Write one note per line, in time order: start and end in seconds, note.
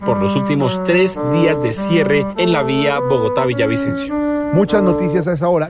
0.00 0.57 G3
0.57 1.14 F#3
1.14 1.72 D3
1.76 2.34 G3
2.35 2.93 A3
2.93 3.50 B3
3.50 4.08 C#4
4.08 4.66 D4
4.66 5.23 D3